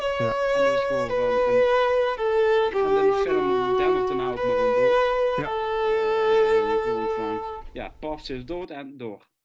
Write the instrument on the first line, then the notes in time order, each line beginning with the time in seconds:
violin
0.00 C#5
1.09 B4
2.17 A4
2.73 G4
3.27 F#4
4.36 B4
5.43 A4